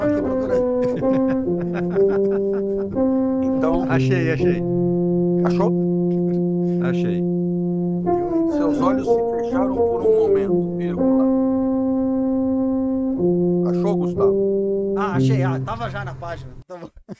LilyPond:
\new Staff \with { instrumentName = "tuba" } { \time 4/4 \tempo 4 = 123 d'8 c'8 b4 c'4 f4 | g2 c'2 | c4 f2.~ | f1~ |
f8 f'8 e'8 d'8 c'8 ais4 c'8 | ais8 a8 g8 f4 c'4.~ | c'2. f4~ | f4 g2 c4 | }